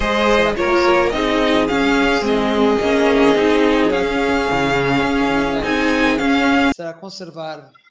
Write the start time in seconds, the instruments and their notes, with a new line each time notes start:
0.00 cello G#3, viola G#4, violin C5 D#5
0.56 cello A#3, viola F4, violin A#4 C#5
1.09 cello C4, viola D#4, violin D#5
1.15 violin G#4
1.67 viola C#4, cello C#4, violin F5
2.21 cello G#3, viola C4, violin D#5
2.81 cello A#3, viola C#4
3.35 cello C4, viola D#4
3.91 cello C#4, viola C#4, violin F5
4.51 cello C#3
5.02 cello C#4
5.62 cello C4, viola D#4, violin G#5
6.17 viola C#4, cello C#4, violin F5